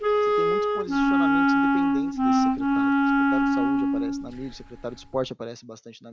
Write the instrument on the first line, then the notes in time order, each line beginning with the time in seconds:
clarinet
0.00 G#4
0.86 C#4
2.14 C4
2.56 C#4